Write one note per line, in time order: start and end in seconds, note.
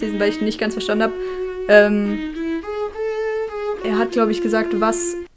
0.00 0.57 D#4
0.59 2.04 F#4
2.04 2.34 D#4
2.35 2.62 E4
2.62 2.92 G#4
2.94 3.48 A4
3.48 3.77 G#4
3.79 4.08 F#4
4.08 5.25 F4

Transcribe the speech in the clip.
lesen, weil ich nicht ganz verstanden habe, ähm, er hat, glaube ich, gesagt, was,